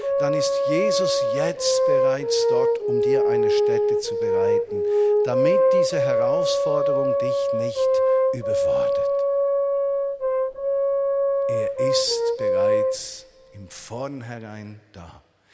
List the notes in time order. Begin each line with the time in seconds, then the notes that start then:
0.00 C#5
1.56 C5
2.19 A#4
2.79 G#4
4.04 A#4
4.67 G#4
5.29 C5
5.89 C#5
7.74 C5
8.40 C#5
10.20 C5
10.54 C#5
11.75 C5
12.07 A#4
12.37 C5